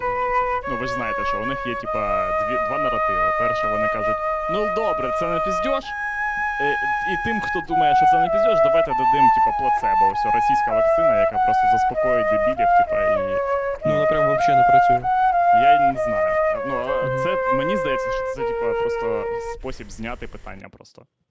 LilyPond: \new Staff \with { instrumentName = "flute" } { \time 4/4 \tempo 4 = 98 b'4 cis''2 dis''4~ | dis''1~ | dis''4. gis''2~ gis''8~ | gis''8 fis''4 e''4 a''4 gis''8 |
a''8 gis''4 e''4 fis''4 dis''8~ | dis''8 f''8 dis''8 cis''4 dis''4 f''8~ | f''8 fis''8 f''4 dis''4 cis''8 c''8~ | c''2 ais'2 | }